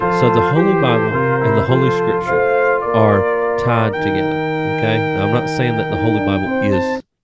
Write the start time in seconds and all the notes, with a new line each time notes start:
0.00 F3 F4 A4 C5
0.55 E3 G4
0.85 A4
1.12 C3 F4 A#4
1.40 E4
1.67 F3 F4 A4
2.25 A3 C5 F5
2.80 A#3 A#4 D5
3.92 D#3 D#4 G5
5.90 D#4
6.14 D4
6.44 C4 C5
6.70 A5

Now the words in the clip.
So the Holy Bible and the Holy Scripture are tied together. Okay. Now I'm not saying that the Holy Bible is